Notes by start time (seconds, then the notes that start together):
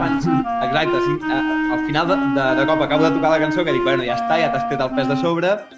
0.02 C#4
0.23 C4
0.43 A#3
0.82 F4
1.18 D#4
2.04 C#4
2.44 D#4
2.87 C#4
3.27 D#4
3.64 F4
4.04 A#3
4.89 C4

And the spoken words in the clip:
abans, exacte, cinc, eh, al final de, de, de cop acabo de tocar la cançó que dic, bueno, ja està, ja t'has tret el pes de sobre,